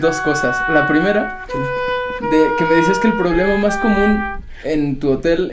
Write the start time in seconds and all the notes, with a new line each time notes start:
0.00 F#4
1.48 B4
2.21 A#4
3.28 G#4
3.67 G4